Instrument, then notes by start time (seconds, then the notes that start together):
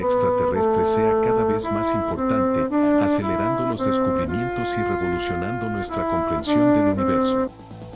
bassoon
0.00 B3
0.53 A3
1.62 E4
2.16 C4
2.69 D4
3.21 E4
3.77 C4
4.27 F4
5.88 E4
6.45 D4
6.95 C4